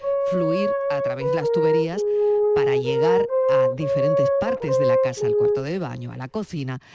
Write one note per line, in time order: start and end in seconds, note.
0.00 1.17 C#5
1.19 1.41 B4
1.41 1.88 A#4
1.93 2.84 G#4
2.84 3.29 A#4
3.29 3.75 C5
3.79 4.44 C#5
4.44 4.56 C5
4.60 4.67 A#4
4.67 5.14 C5
5.17 5.64 G#4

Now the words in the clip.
fluir a través de las tuberías para llegar a diferentes partes de la casa, al cuarto de baño, a la cocina.